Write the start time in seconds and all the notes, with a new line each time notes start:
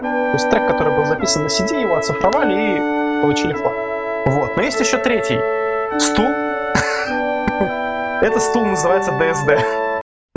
0.00 B3 D4 B4 G5
1.18 C#4 E4 A4 E5
2.34 D4 F#5
3.51 C#4 E4 E5
4.72 A3 A4 C#5
5.90 D4 D5 F#5
6.47 C#4
7.06 B3 D4 G5
7.67 E4
8.26 A3 F#4 A5
8.87 G3
9.43 A3 E4 C#5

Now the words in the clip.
То есть трек, который был записан на CD, его оцифровали и получили флаг. Вот. Но есть еще третий стул. Это стул называется DSD.